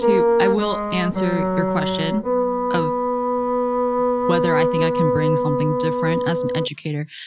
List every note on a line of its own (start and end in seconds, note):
0.00 0.56 A#3
0.56 1.11 G#3
1.14 2.22 F#3
2.22 6.66 B3